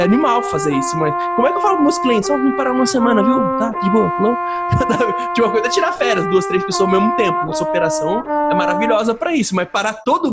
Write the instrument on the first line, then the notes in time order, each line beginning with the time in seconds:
trombone
0.00 G4
0.71 F4
2.23 G4
2.97 C4
3.73 F4
5.99 G4
6.71 F4
7.49 D#4
8.24 D4